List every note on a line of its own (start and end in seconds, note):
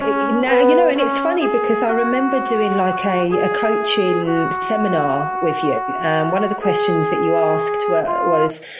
0.00 0.46 C#4
0.48 0.95 B3
0.95 1.40 C#4
1.40 1.87 G#4
1.87 3.29 F#4
3.31 4.25 G#4
4.26 6.61 F#4
6.61 8.03 G#4
8.06 8.50 F4